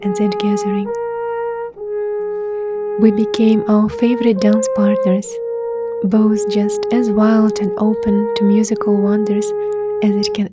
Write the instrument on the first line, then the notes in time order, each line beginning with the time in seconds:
horn
0.00 G#4
0.85 A#4
1.76 G#4
3.89 A#4
4.35 C5
5.24 A#4
6.10 G#4
7.82 A#4
8.66 G#4